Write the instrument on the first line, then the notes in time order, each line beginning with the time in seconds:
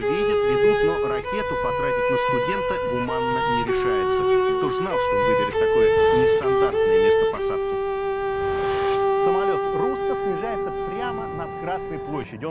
violin
0.00 G#4
1.24 B4
3.06 A#4
3.67 F#4
4.90 B4
5.53 A4
6.42 G4
6.72 A4
7.37 G4